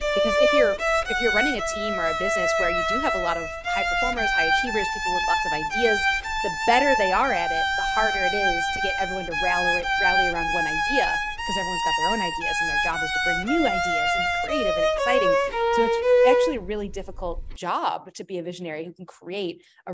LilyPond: \new Staff \with { instrumentName = "violin" } { \time 4/4 \tempo 4 = 116 d''4. e''8 fis''4 e''4~ | e''2. f''4 | g''4 a''2 g''4 | a''2 g''2~ |
g''2 gis''4 g''4 | gis''2 ais''2 | gis''4 fis''4 f''2 | dis''4 cis''4 ais'4 b'4 | }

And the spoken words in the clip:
Because if you're if you're running a team or a business where you do have a lot of high performers, high achievers, people with lots of ideas, the better they are at it, the harder it is to get everyone to rally, rally around one idea because everyone's got their own ideas and their job is to bring new ideas and be creative and exciting. So it's actually a really difficult job to be a visionary who can create a